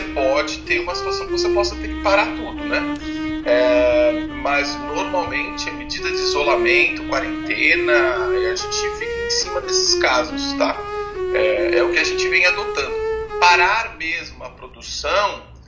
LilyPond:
\new Staff \with { instrumentName = "viola" } { \time 4/4 \tempo 4 = 140 dis'4. f'8 g'4 f'4 | dis'2 d'4 dis'4 | d'4 dis'4 d'2~ | d'2 fis'4 f'4 |
dis'2 f'4 fis'4 | gis'4 ais'4 gis'8 fis'8 f'8 dis'8 | cis'4 gis'4 fis'4 f'4 | fis'4 gis'4 a'4 gis'8 fis'8 | }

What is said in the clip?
pode ter uma situação que você possa ter que parar tudo, né? É, mas normalmente a medida de isolamento, quarentena, a gente fica em cima desses casos, tá? É, é o que a gente vem adotando. Parar mesmo a produção